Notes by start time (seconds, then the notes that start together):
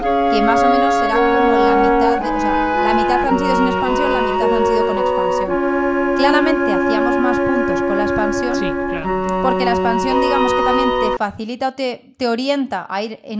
0.00 C#4 G#4 C#5 F5
1.11 A#3 C#4 F#5
2.18 G#3 D#4 B4 G#5
2.73 F4
3.25 F#3 F#4 A#4 A#5
3.84 G#3 B4
4.37 A#3 C#5
4.93 B3
5.46 C#4 F4 G#5
9.02 F#3 F#4 A#5
10.07 B3 D#5